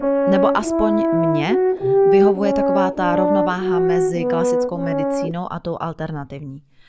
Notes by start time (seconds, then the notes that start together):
0.00 C#4
0.61 E4
1.46 F#4
1.79 G4
2.34 C#4
2.95 D4
3.55 F#4
4.13 B3
4.71 C#4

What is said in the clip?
nebo aspoň mě mm. vyhovuje taková ta rovnováha mezi klasickou medicínou a tou alternativní.